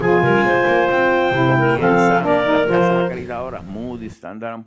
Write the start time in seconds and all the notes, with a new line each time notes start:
0.00 F3 F4 G#4 G#5
0.22 G3 A#4
0.42 G#3 C5
0.66 A#3
0.90 C4 G5
1.31 C3 E4
1.58 A#4
1.78 F3 C4 A4 F5
2.20 A#3 D4 A#4 D5
2.43 D#4
2.66 F3 F4 C5